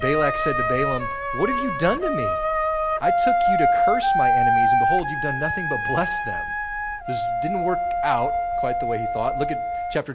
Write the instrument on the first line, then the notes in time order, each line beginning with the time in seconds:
flute
0.00 D#5
0.99 C#5
2.00 D#5
3.01 F5
4.01 G5
5.01 G#5
7.00 F5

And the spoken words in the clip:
Balak said to Balaam, what have you done to me? I took you to curse my enemies and behold, you've done nothing but bless them. This didn't work out quite the way he thought. Look at chapter